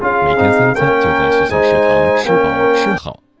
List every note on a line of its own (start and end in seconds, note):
0.00 0.36 C#4
0.00 0.37 F4
0.00 0.76 G#4
0.00 0.75 F5
0.36 0.73 C4
0.36 0.75 D#4
0.75 1.48 A#3
0.75 1.50 C#4
0.75 1.50 A#4
0.75 1.50 G5
1.48 2.23 G#3
1.48 2.25 D#4
1.48 2.25 C5
1.48 2.25 G#5
2.25 2.98 A#3
2.25 2.98 C#4
2.25 2.98 A#4
2.25 2.98 G5